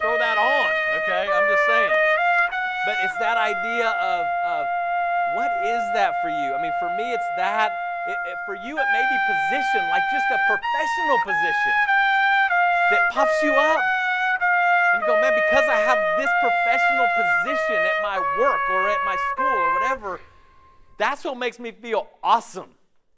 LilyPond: \new Staff \with { instrumentName = "trumpet" } { \time 4/4 \tempo 4 = 96 dis''2 d''4 dis''8 f''8 | fis''4 f''2.~ | f''1~ | f''2 g''2~ |
g''4 ais''4 gis''4 g''4 | f''4 dis''4 fis''4 f''4 | dis''2 f''2 | dis''4 cis''2 c''4 | }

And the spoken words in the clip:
Throw that on, okay? I'm just saying. But it's that idea of, of what is that for you? I mean, for me, it's that. It, it, for you, it may be position, like just a professional position that puffs you up. And you go, man, because I have this professional position at my work or at my school or whatever, that's what makes me feel awesome.